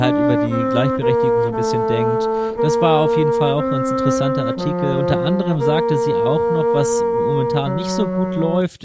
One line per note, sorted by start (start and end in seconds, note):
0.00 0.49 D4
0.49 1.00 C4
1.00 1.51 A#3
1.51 2.52 A3
2.56 3.55 A#3
3.55 4.56 C4
4.56 5.57 F3
5.58 7.62 A#3
7.64 8.62 F#3